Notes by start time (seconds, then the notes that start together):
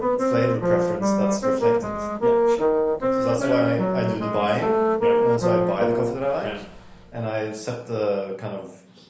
0.00 B3
0.18 C4
0.61 F3
0.99 G3
1.41 C4
1.59 A#3
1.81 G#3
2.19 A#3
2.57 D#3
3.00 C4
3.38 C#4
3.78 F#3
4.19 G#3
4.60 A3
4.99 A#3
5.40 F3
5.76 A#2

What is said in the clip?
flavor preference that's reflected. Yeah. Sure. So that's why I, I do the buying. Yeah. Uh, so I buy the coffee that I like, Yeah. And I set the kind of.